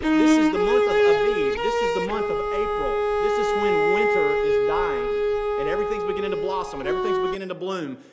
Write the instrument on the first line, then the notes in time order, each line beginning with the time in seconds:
violin
0.02 D#4
0.53 G#4
1.56 A#4
2.11 G#4
6.83 F#4